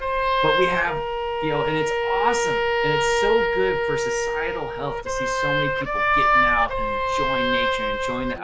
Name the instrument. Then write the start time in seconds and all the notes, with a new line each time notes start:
oboe
0.00 C5
0.86 A#4
5.05 C5
5.85 D5
6.69 C5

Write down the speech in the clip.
But we have, you know, and it's awesome and it's so good for societal health to see so many people getting out and enjoying nature and enjoying the mm-hmm.